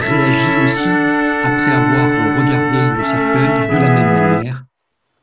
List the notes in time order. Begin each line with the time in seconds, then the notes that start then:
0.00 C#4 A4 E5
0.07 E4
0.75 D4 F#5
1.48 D3
2.96 A3 C#4 E5
3.68 E3 B3 G#4